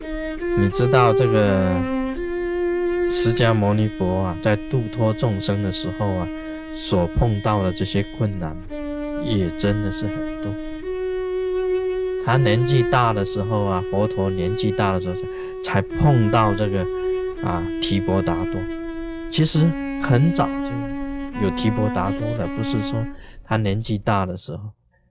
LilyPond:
\new Staff \with { instrumentName = "viola" } { \time 4/4 \tempo 4 = 83 dis'8 f'8 g'4 c'4 f'4~ | f'4 dis'2.~ | dis'1 | d'4 dis'2 fis'4~ |
fis'4 f'4 fis'2~ | fis'2 e'4 fis'4 | e'2. cis'4~ | cis'4. b4 cis'16 d'16 cis'4 | }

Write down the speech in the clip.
你知道这个释迦牟尼佛啊，在度脱众生的时候啊，所碰到的这些困难也真的是很多。他年纪大的时候啊，佛陀年纪大的时候才碰到这个啊提婆达多，其实很早就。有提婆达多了，不是说他年纪大的时候，